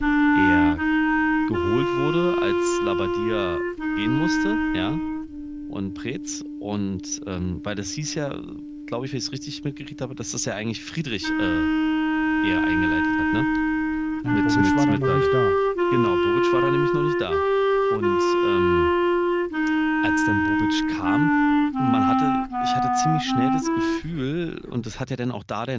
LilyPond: \new Staff \with { instrumentName = "clarinet" } { \time 4/4 \tempo 4 = 80 d'4 dis'4 f'2~ | f'4 dis'2 d'4~ | d'1~ | d'2. dis'4~ |
dis'2. d'4 | g'4 f'2 g'4 | f'2 dis'2 | d'4 c'4 b4 c'8 e'8 | }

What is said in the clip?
er geholt wurde, als Labadia gehen musste, ja, und Preetz. Und ähm, weil das hieß ja, glaube ich, wenn ich es richtig mitgekriegt habe, dass das ja eigentlich Friedrich äh, eher eingeleitet hat, ne? Naja, Mit- Bobic mit- war da noch nicht da. Genau, Bobic war da nämlich noch nicht da. Und ähm, als dann Bobic kam, man hatte, ich hatte ziemlich schnell das Gefühl, und das hat ja dann auch Dardai